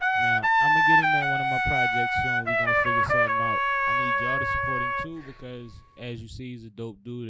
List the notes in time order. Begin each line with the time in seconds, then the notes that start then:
0.00 F#5
0.42 A5
1.02 G5
1.21 F#5
2.45 E5
2.66 D5
2.85 C#5
3.09 D5
3.27 C#5